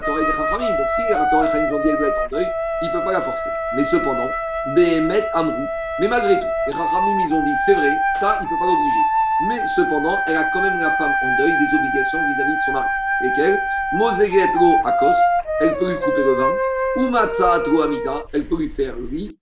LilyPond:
\new Staff \with { instrumentName = "flute" } { \time 4/4 \tempo 4 = 105 dis''4 e''4 fis''8 e''8 dis''4 | e''1~ | e''2~ e''8. f''8 e''8 a''16~ | a''8. g''2 a''4~ a''16~ |
a''8. g''2.~ g''16~ | g''1~ | g''4 a''8 g''8 f''4 dis''8 cis''8 | c''2 ais'2 | }